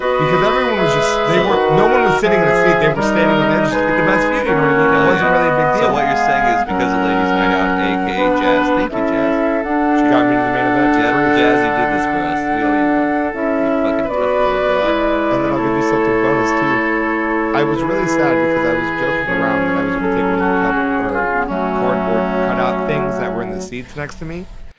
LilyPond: <<
  \new Staff \with { instrumentName = "flute" } { \time 4/4 \tempo 4 = 81 dis''4 e''4 fis''4 e''4 | dis''4 b'4 cis''4 dis''4 | f''4 fis''2. | e''4 fis''2.~ |
fis''2 e''4 d''4~ | d''4 cis''2. | b'2 cis''4 a'4 | gis'4 fis'2. | }
  \new Staff \with { instrumentName = "oboe" } { \time 4/4 b'2~ b'8 ais'8 gis'4 | ais'4 gis'4 fis'2 | gis'4 ais'2 b'4 | a'1~ |
a'2. b'4~ | b'4 a'2. | gis'2.~ gis'8 fis'8~ | fis'8 f'8 cis'2. | }
  \new Staff \with { instrumentName = "clarinet" } { \time 4/4 fis'4 gis'4 fis'4 gis'4 | dis'2 cis'4 b4~ | b4 cis'2 d'4 | e'4 d'2.~ |
d'2 e'4 fis'4 | e'1~ | e'2 cis'2~ | cis'8. b16 a2. | }
  \new Staff \with { instrumentName = "bassoon" } { \time 4/4 b4 gis4 dis4 f4 | g4 gis4 ais4 b4 | gis4 fis2 b4 | cis'4 d'2 d4~ |
d4 d'4 cis'4 b4 | gis4 a2. | e2 f4 fis4 | cis4 fis2. | }
>>